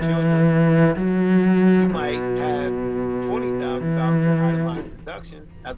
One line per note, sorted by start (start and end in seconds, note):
0.00 0.95 E3
0.96 1.91 F#3
1.92 3.80 B2
3.80 4.75 E3